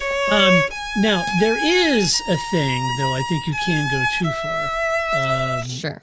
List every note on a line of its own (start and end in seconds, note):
0.00 0.69 C#5
0.70 2.11 G#5
2.12 3.52 A#5
3.52 4.22 G#5
4.23 5.64 E5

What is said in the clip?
Um, now there is a thing though. I think you can go too far. Um, Sure.